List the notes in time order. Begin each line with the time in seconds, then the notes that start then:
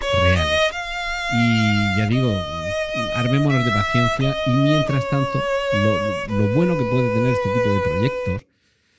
0.01 C#5
0.35 D#5
0.71 F5
2.12 D#5
3.49 E5
4.20 D#5
4.88 C#5
6.29 B4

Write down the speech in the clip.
reales. Y ya digo, armémonos de paciencia y mientras tanto, lo, lo bueno que puede tener este tipo de proyectos